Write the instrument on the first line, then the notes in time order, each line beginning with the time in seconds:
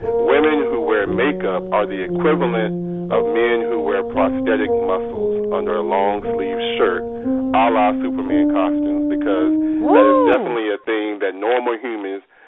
tuba
0.02 A#3
1.06 F#3
2.06 F3
3.10 A#3
4.14 C4
4.65 A#3
5.14 G#3
6.24 A#3
7.23 C4
8.28 D4
9.32 D#4
9.82 D4